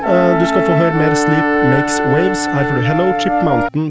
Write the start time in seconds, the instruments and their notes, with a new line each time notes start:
0.00 bassoon A3, clarinet C#4, oboe A4, flute E5
0.90 bassoon D3, clarinet D4, flute F#5
2.82 flute F5
3.26 bassoon D4
3.47 oboe A#4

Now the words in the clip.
Uh, du skal få høre mer Sleep Makes Waves. Her får du Hello Chip Mountain,